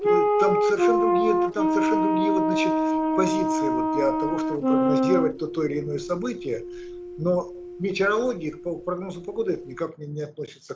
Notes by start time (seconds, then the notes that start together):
0.00 G#4
0.74 F4
1.52 D#4
4.58 C4
5.32 F4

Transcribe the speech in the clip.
там совершенно другие, там совершенно другие вот, значит, позиции вот для того, чтобы прогнозировать то, то или иное событие. Но метеорологии, к прогнозу погоды это никак не, не относится.